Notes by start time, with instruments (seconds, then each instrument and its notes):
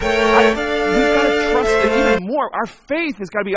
0.00 cello A3, viola A#4, violin C#5 G5
0.54 cello D4, viola A4, violin D5 F5
1.62 cello A3, violin C5 E5
1.90 violin F5